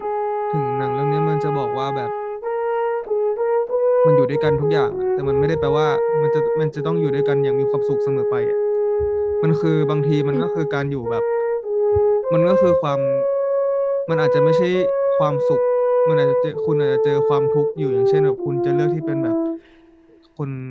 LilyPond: \new Staff \with { instrumentName = "horn" } { \time 4/4 \tempo 4 = 98 gis'1 | ais'4 gis'8 ais'8 b'4 ais'8 gis'8 | fis'8 gis'8 ais'2 gis'4~ | gis'1~ |
gis'2 ais'4 gis'4 | c''4 cis''2 b'4 | cis''4 b'2 a'4~ | a'4 g'4 f'4 e'4 | }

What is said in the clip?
ถึงหนังเรื่องนี้มันจะบอกว่าแบบมันอยู่ด้วยกันทุกอย่างอะแต่มันไม่ได้แปลว่ามันจะมันจะต้องอยู่ด้วยกันอย่างมีความสุขเสมอไปอะมันคือบางทีมันก็คือการอยู่แบบมันก็คือความมันอาจจะไม่ใช่ความสุขมันอาจจะเจอคุณอาจจะเจอความทุกข์อยู่อย่างเช่นแบบคุณจะเลือกที่เป็นแบบคุณ